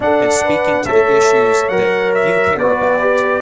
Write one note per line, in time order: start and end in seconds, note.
0.00 0.85 D4
0.00 0.86 D4
0.00 0.44 A4
0.00 0.85 F#5
0.44 0.87 B4
0.85 1.69 A3
0.85 1.71 A4
0.85 2.58 C#5
0.85 1.69 E5
1.69 2.55 F#3
1.69 2.56 A#4
1.69 2.11 F#5
2.14 2.57 E5
2.55 3.40 B3
2.55 3.40 B4
2.55 3.40 D5
2.61 3.00 F#4
3.00 3.40 G4